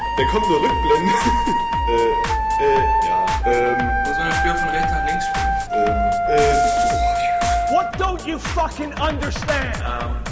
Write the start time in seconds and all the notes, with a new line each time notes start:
0.00 A#5
2.26 A5
3.42 G5
5.66 F5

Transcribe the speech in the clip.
Dann kommt eine Rückblende. äh, äh, ja. Ähm, muss man das Spiel von rechts nach links spielen. ähm, äh, oh, What don't you fucking understand?